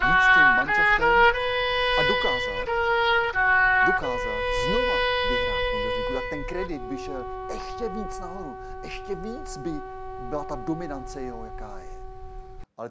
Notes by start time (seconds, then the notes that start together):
0.00 F#4
0.67 G#4
1.00 A#4
1.33 B4
2.66 A#4
3.33 F#4
4.02 B4
6.68 F#4